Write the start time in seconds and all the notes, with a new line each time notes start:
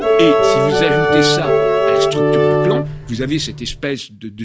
0.00 A3 A4 C#5 E5
0.38 G3
0.69 F#3 D5 F#5
1.09 D3
1.41 A3 G4 C#5 E5
1.61 F#4
1.79 G4
2.11 D3 F#4 A4 D5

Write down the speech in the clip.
Et si vous ajoutez ça à la structure du clan, vous avez cette espèce de,